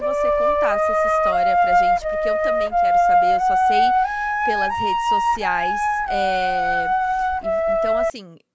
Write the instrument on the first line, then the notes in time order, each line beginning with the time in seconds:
flute
0.00 D5
0.67 D#5
1.31 F5
2.01 D#5
2.71 F5
3.38 F#5
4.04 G#5
4.69 A#5
5.40 G#5
6.06 F#5
7.42 E5